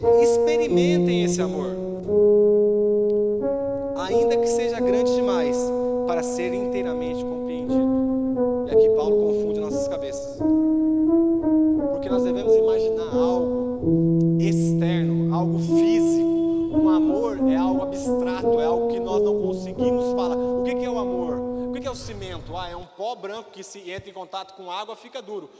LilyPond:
\new Staff \with { instrumentName = "tuba" } { \time 4/4 \tempo 4 = 88 ais4 f4 fis4 gis4~ | gis4 cis'4 ais4 b4~ | b2.~ b16 c'8.~ | c'16 b8 a8 gis4 cis'4 dis'8.~ |
dis'16 e'8 dis'8 cis'8 b8 a4 b8.~ | b16 e2~ e8. e'4~ | e'8 dis'8 cis'8 c'8 cis'8 b8 ais4 | gis8 fis8 b2. | }